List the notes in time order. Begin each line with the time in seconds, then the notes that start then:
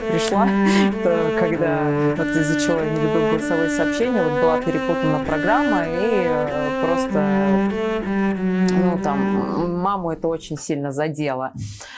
0.00 A3
0.33 G3
0.92 A3
1.55 D3
2.16 D4
2.79 A3
3.39 D4
4.04 B3
4.62 C4
5.29 D4
5.84 B3
6.49 C4
7.09 G3
7.70 A3
8.05 G3
8.35 F#3
8.97 G3